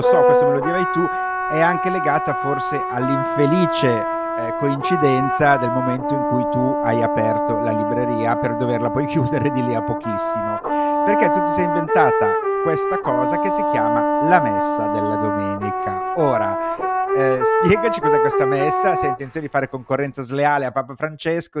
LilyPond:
\new Staff \with { instrumentName = "trombone" } { \time 4/4 \tempo 4 = 100 b4 fis'2.~ | fis'4 e'2. | fis'4 e'4 d'2~ | d'1~ |
d'8. e'4 d'2 a'16~ | a'8. g'4 d'2~ d'16~ | d'2 fis'4 e'4 | fis'8 g'8 a'8 e'8 a'8 g'8 fis'4 | }